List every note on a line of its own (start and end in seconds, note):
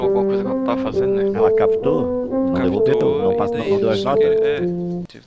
0.01 0.44 G3
0.44 0.90 C4
0.93 1.35 G3
1.35 1.80 A3
1.82 2.28 B3
2.30 2.75 C4
2.75 3.19 A3
3.19 3.64 A#3
3.64 4.10 G3
4.12 4.57 A3
4.58 5.03 F3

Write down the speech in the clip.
alguma coisa que ela tava fazendo, né? Ela captou? Não Captou, devolveu? Não, e passa, não, daí- não deu as só que- notas? é, teve,